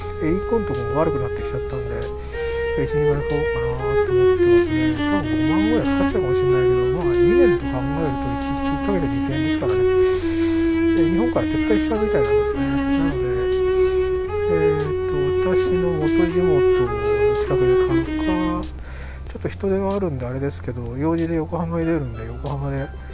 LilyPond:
\new Staff \with { instrumentName = "viola" } { \time 4/4 \tempo 4 = 103 gis'1 | ais'4 a'8 ais'4 gis'8 fis'8 f'8 | dis'8 d'8 dis'4 cis'8 fis'4. | f'4 cis'2. |
dis'8 fis'4 e'2 dis'8~ | dis'8 gis'4 cis'4 fis'4.~ | fis'8 gis'4 fis'2 e'8 | fis'4 gis'4 fis'8. e'16 dis'4 | }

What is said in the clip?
エイコンとかも悪くなってきちゃったんで 12枚買おうかな と思ってますね。多分5万ぐらいかかっちゃうかもしれないけどまあ2年と考えると 1, 1ヶ月2000円ですからね。え日本から撤退しちゃうみたいなんですよね。なのでえーと、私の元地元の近くで買うかちょっと人手があるんであれですけど用事で横浜に出るんで横浜で